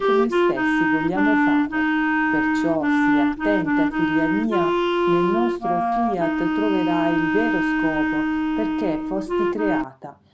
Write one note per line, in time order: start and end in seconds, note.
0.00 0.28 G4
0.29 0.54 F4
0.54 1.10 D#4
1.13 1.68 D4
1.68 2.79 D#4
2.79 3.35 D4
3.36 3.64 D#4
3.64 3.90 D4
3.90 4.46 D#4
4.49 5.59 F4
5.59 6.15 A#3
6.18 9.26 D#4
9.26 9.54 F4
9.54 9.82 D#4